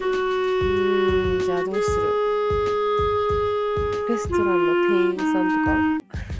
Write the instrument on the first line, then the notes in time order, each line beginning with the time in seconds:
clarinet
0.00 F#4
1.70 G#4
4.29 F4
5.14 D#4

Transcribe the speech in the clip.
うーん、じゃあどうする？レストランの店員さんとか？